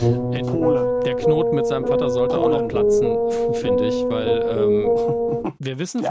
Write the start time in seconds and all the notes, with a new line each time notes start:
0.00 B2
0.61 B3
1.21 A#3
1.82 B3
2.40 A#3
2.72 G#3
3.02 A#3
3.63 B3
4.25 A#3
4.54 G#3
4.83 A#3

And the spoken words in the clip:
Ey, Pole. Der Knoten mit seinem Vater sollte Polen. auch noch platzen, finde ich, weil ähm, wir wissen ja.